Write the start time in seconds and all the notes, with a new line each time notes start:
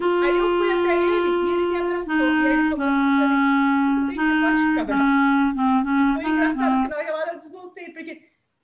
0.00 F4
2.06 D#4
2.76 C#4
4.14 D#4
4.87 C#4
5.54 C4
5.83 C#4
6.21 D#4
6.53 C4